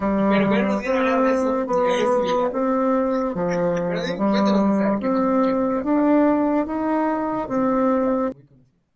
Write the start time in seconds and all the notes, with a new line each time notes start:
0.00 G3
0.85 C4
1.67 B3
2.52 C4
3.34 F3
4.17 G3
5.00 C4
5.83 D4
6.66 D#4
7.48 C4